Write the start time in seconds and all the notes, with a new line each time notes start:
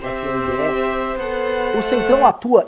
0.00 C4 G4 C5 E5
1.15 B3 A4 F#5
1.75 A3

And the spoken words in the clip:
FNDE, o Centrão atua,